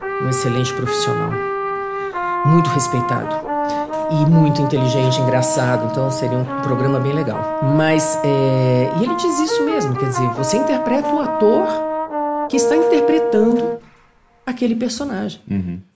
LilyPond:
\new Staff \with { instrumentName = "trombone" } { \time 4/4 \tempo 4 = 139 g'2 gis'4 g'4~ | g'4 f'2~ f'8 dis'8 | d'4 dis'4 d'4 dis'4~ | dis'2. cis'4~ |
cis'4 dis'2.~ | dis'4 f'4 ais'8 gis'8 g'8 f'8 | dis'4. d'8 dis'2 | d'4 ais2. | }